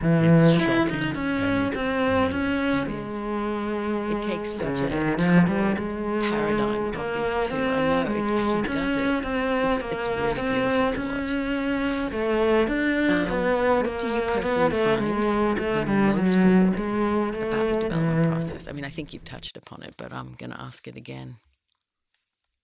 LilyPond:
\new Staff \with { instrumentName = "cello" } { \time 4/4 \tempo 4 = 104 e4 e'8 dis'8 cis'4 c'4 | cis'4 gis2. | cis8 dis8 f8 g8 gis2 | ais4 c'4 gis4 cis'4 |
c'4 ais4 c'4 cis'4~ | cis'4 a4 d'4 b4 | ais4 b8 a8 gis4 a8 g8 | fis4 gis4 a4 e4 | }